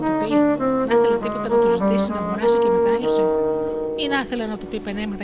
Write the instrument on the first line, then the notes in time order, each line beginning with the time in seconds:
bassoon
0.00 D#4
0.29 D4
0.58 C4
0.89 A#3
1.20 G#3
1.48 A#3
1.79 G3
2.08 G#3
2.40 A#3
3.00 D#3